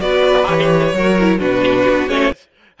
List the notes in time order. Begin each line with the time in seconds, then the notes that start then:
0.00 B3 F#4 B4 D5
0.46 E3 G4 C#5
0.92 F#3 F#4 A#4
1.19 E4
1.38 B2 D4 F#4 B4
1.88 B3
2.08 A3 C#4 C#5